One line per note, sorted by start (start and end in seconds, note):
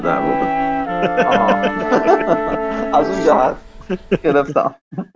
0.00 0.86 E3
0.00 0.88 C#4
0.00 0.86 E5
0.00 0.85 G5
0.85 1.30 F3
0.85 2.59 D4
0.85 2.99 A4
0.85 1.71 F5
1.31 1.73 G3
1.75 3.47 A3
1.75 3.47 E5
2.59 3.44 C#4
2.99 3.42 G4